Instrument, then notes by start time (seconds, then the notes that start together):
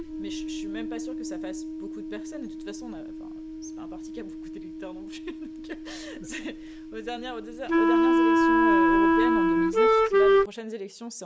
clarinet
0.00 D#4
7.68 E4
9.73 A4
10.10 G4